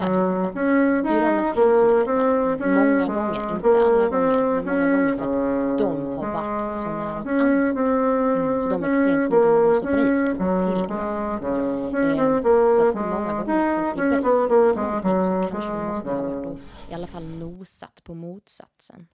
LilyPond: \new Staff \with { instrumentName = "bassoon" } { \time 4/4 \tempo 4 = 116 fis4 cis'4 dis'4 ais4 | c'4 cis'4 gis4 ais4 | c'4 cis'4 cis2 | gis2 cis'4 c'4~ |
c'4 cis'4 ais4 cis'4 | fis4 gis4 cis4 cis'8 c'8 | ais4 gis4 dis'4 cis'8 b8 | ais8 gis8 fis4 gis4 cis4 | }